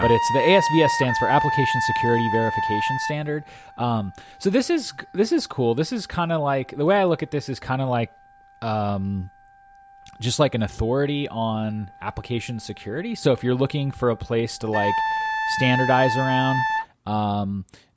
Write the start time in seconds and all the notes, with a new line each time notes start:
0.00 A#5
1.06 A5
3.15 G5
14.72 A5